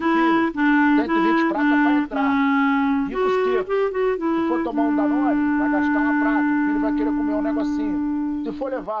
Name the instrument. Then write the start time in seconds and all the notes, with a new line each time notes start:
clarinet
0.00 E4
0.54 D4
1.05 E4
1.54 D4
2.12 C#4
3.11 F#4
3.66 G4
3.91 F#4
4.17 E4
4.69 D4